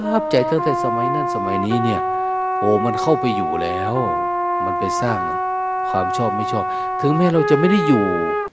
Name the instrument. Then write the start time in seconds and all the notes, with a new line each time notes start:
trombone
0.00 D#4
0.57 F4
1.69 F#4
3.94 F4
5.06 F#4
7.34 G#4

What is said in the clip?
บใจตั้งแต่สมัยนั้นสมัยนี้เนี่ยโอ้มันเข้าไปอยู่แล้วมันไปสร้างความชอบไม่ชอบถึงแม้เราจะไม่ได้อยู่